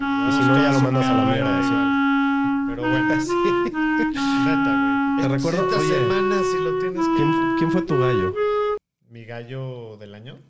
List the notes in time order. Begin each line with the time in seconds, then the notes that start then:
0.00 C#4
0.90 C4
1.37 C#4
2.79 D#4
3.25 F4
3.70 D#4
4.12 C#4
5.55 F#4
6.93 E4
7.86 F#4
8.32 G#4